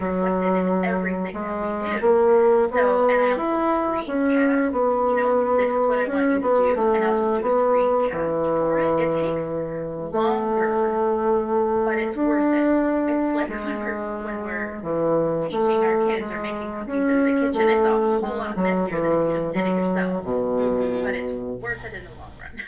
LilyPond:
\new Staff \with { instrumentName = "bassoon" } { \time 4/4 \tempo 4 = 89 fis2 gis4 ais4 | b4 e'4 cis'4 b4~ | b4 cis'8 b8 a4 b4 | e2. a4~ |
a2 d'2 | gis2 e4 a4 | gis4 cis'4 a4 gis8 fis8 | e4 fis4 b,2 | }